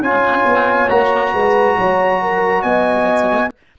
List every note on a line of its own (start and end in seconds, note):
0.00 0.43 C#4
0.00 0.88 F4
0.00 1.33 C#5
0.00 0.89 G#5
0.45 0.88 B3
0.88 1.32 A#3
0.88 3.49 F#4
0.88 2.62 A#5
1.33 1.76 G#3
1.33 1.76 B4
1.77 2.63 F#3
1.77 2.20 C#5
2.21 2.62 A#4
2.62 3.50 B3
2.62 3.49 D#5
2.62 3.49 G#5